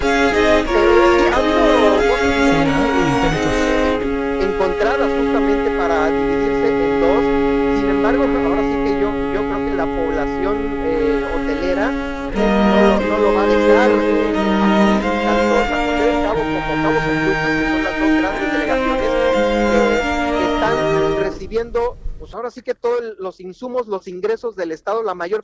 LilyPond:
<<
  \new Staff \with { instrumentName = "violin" } { \time 4/4 \tempo 4 = 90 f''8 dis''8 cis''4 dis''4 f''4 | fis''2 f''2~ | f''1~ | f''1~ |
f''2~ f''8 dis''4 c''8~ | c''4. dis''4 f''4.~ | f''8 g''2.~ g''8~ | g''4 f''4. dis''4. | }
  \new Staff \with { instrumentName = "violin" } { \time 4/4 gis'4 ais'4 gis'2 | ais'4 gis'2.~ | gis'1~ | gis'1~ |
gis'2~ gis'8 ais'4 gis'8~ | gis'4. ais'4 c''4 ais'8~ | ais'1 | c''2 ais'2 | }
  \new Staff \with { instrumentName = "viola" } { \time 4/4 cis'8 dis'8 f'4 dis'4 cis'4~ | cis'4 dis'4 cis'2~ | cis'1~ | cis'1~ |
cis'2~ cis'8 ais4 dis'8~ | dis'2.~ dis'8 d'8~ | d'8 dis'2.~ dis'8~ | dis'2 d'4 g'4 | }
  \new Staff \with { instrumentName = "cello" } { \time 4/4 cis'8 c'8 ais4 c'4 cis'4 | ais4 c'4 cis'2~ | cis'4 cis2.~ | cis1~ |
cis8 cis'2 g4 gis8~ | gis4. g4 gis4 ais8~ | ais8 dis2 dis'4 d'8 | c'8 ais8 gis4 ais4 dis4 | }
>>